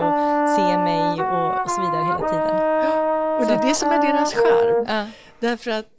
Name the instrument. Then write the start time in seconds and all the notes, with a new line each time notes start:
trombone
0.00 D4
1.17 F#4
1.67 F4
2.21 D#4
3.79 D4
4.33 A#3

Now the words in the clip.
och se mig och, och så vidare hela tiden. Och det är Så- det som är deras charm. Ja. Därför att